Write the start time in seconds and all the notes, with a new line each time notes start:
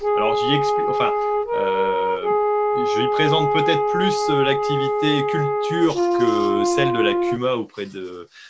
0.00 G#4
1.45 A#4
2.19 G#4
5.89 F4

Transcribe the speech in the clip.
Alors j'y explique, enfin je lui présente peut-être plus euh, l'activité culture que celle de la CUMA auprès de,